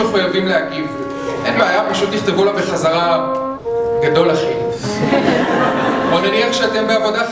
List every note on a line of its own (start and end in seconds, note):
0.00 2.99 C#4
3.01 3.59 C4
3.59 4.79 A#3
4.79 5.39 G#3
5.43 7.20 C4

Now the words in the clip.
מחויבים להגיב. אין בעיה, פשוט תכתבו לה בחזרה גדול אחי. או נניח שאתם בעבודה